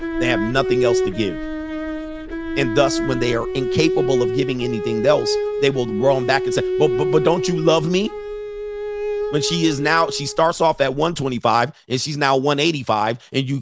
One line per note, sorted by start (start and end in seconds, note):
0.00 0.53 E4
0.53 1.11 F#4
1.11 2.27 D#4
2.30 3.40 E4
3.40 4.55 F#4
4.59 5.73 G#4
5.73 8.03 F#4
8.06 10.37 G#4